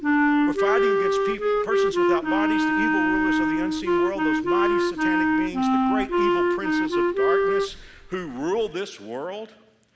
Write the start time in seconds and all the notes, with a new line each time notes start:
0.00 D4
0.54 G4
1.38 G#4
1.67 G4
1.92 F4
2.21 D#4
3.83 F4
4.14 D#4
4.42 F4
4.94 D#4
5.51 C4
6.09 F4
6.60 D#4
6.89 F4
7.13 G4